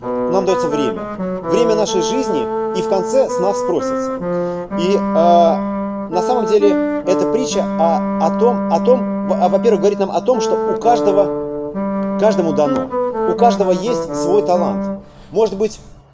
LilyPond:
\new Staff \with { instrumentName = "bassoon" } { \time 4/4 \tempo 4 = 128 b,4 b8 a8 gis8 fis8 e4 | a2. b4 | c'4 f4 g2~ | g4 a4 d'4 d4 |
g1~ | g2 a4 d4~ | d4 g2 c'8 b8 | a8 g8 fis8 e8 d4 g4 | }